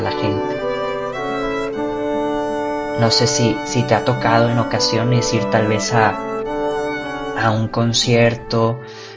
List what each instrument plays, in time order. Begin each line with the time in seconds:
0.00 bassoon D3, trombone D4, horn F#4, violin D5
0.57 bassoon B3, trombone G4, horn B4
1.12 bassoon C#4, trombone F#4, horn A4, violin E5
1.40 trombone E4
1.72 bassoon D4, trombone D4, violin F#5
2.84 bassoon D3
4.18 bassoon D4
4.45 bassoon C#4
4.72 bassoon B3, horn B4
5.00 bassoon A3
5.30 bassoon G3, violin E5
5.84 bassoon A3, trombone C#4, horn A4
6.43 bassoon D3, trombone D4, violin F#5
7.02 trombone C#4